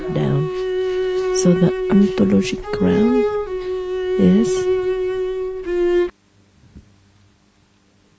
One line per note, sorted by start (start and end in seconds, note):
0.00 2.61 F#4
2.63 3.46 G#4
3.46 5.64 F#4
5.65 6.09 F4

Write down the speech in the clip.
down. So the ontologic ground is